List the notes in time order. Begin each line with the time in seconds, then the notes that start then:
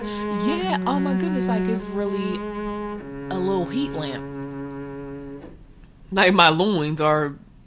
0.00 G#3
0.61 F#3
1.79 G#3
3.00 C#3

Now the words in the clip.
yeah. Oh my goodness, like it's really a little heat lamp. like my loins are